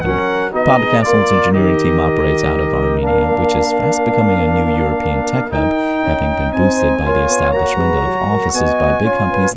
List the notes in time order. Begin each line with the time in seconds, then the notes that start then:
0.00 F#3 C#4 A#4 F#5
0.51 B3 D#4 F#4 D#5
0.78 G#4
1.01 A#3 F4 A#4 D5
1.52 D#3 G4 D#5
3.00 A#3 D4 F5
5.50 D#4 G5
6.03 C#4
6.52 C4 C5 G#5
7.02 A#3 F4 C#5
7.28 B3
7.50 A#3 F#4 A#5
7.76 G#3 B4
8.01 F#3 C#5
8.29 A#4
8.53 B3 D#5 G#5
9.01 C#4 F4 C#5
9.30 B4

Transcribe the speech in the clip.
there. Podcastle's engineering team operates out of Armenia, which is fast becoming a new European tech hub, having been boosted by the establishment of offices by big companies